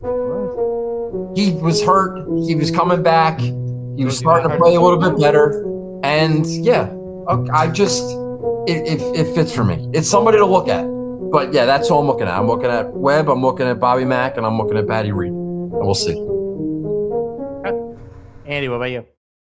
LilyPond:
\new Staff \with { instrumentName = "tuba" } { \time 4/4 \tempo 4 = 107 b4 ais4 fis4 gis8 fis8 | e4 fis4 b,2 | b8 ais8 gis4 fis4 e4 | fis4 b,4 b4 ais4 |
b4 b,4 ais4 b4 | fis4 ais4 b4 fis4~ | fis4 cis'4 gis8 fis8 f4 | ais8 gis8 g8 dis8 gis8 ais8 cis'8 ais8 | }